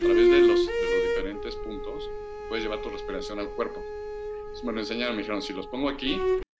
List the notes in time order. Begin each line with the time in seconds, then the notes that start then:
0.01 F4
0.67 A#4
1.31 G#4
6.06 F#4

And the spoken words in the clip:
través de los, de los diferentes puntos, puedes llevar tu respiración al cuerpo. Entonces me lo enseñaron, me dijeron, si los pongo aquí,